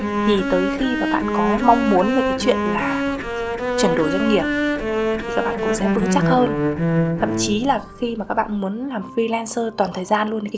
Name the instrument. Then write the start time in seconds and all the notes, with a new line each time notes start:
cello
0.00 G#3
0.38 C#4
0.81 D#4
1.20 G#3
1.59 C#4
1.99 C4
2.40 G#3
2.79 C#4
3.21 A#3
3.58 B3
4.00 C#4
4.39 D4
4.79 A3
5.20 A#3
5.58 A3
5.79 G3
5.99 F#3
6.19 E3
6.37 D3
6.77 E3
7.17 A2